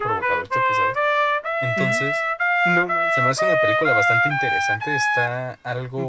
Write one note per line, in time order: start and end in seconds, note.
0.00 0.21 A4
0.21 0.45 B4
0.50 0.94 C5
0.94 1.42 D5
1.44 2.38 E5
2.38 2.86 F5
2.88 3.36 E5
3.37 3.84 D#5
3.84 4.30 F5
4.30 4.78 G5
4.80 5.28 G#5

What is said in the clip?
provocado el choque, ¿sabes? Entonces, no se me hace una película bastante interesante. Está algo.